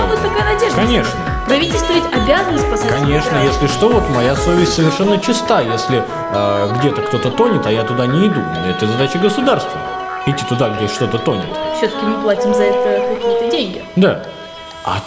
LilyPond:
\new Staff \with { instrumentName = "trombone" } { \time 4/4 \tempo 4 = 141 fis'1 | e'4 fis'4 gis'4~ gis'16 fis'8.~ | fis'2~ fis'16 gis'4 cis'8 dis'16~ | dis'16 e'4 fis'4 e'4. fis'16~ |
fis'16 gis'4 cis'4 fis'4.~ fis'16~ | fis'1~ | fis'2. dis'4 | cis'4 b2 ais4 | }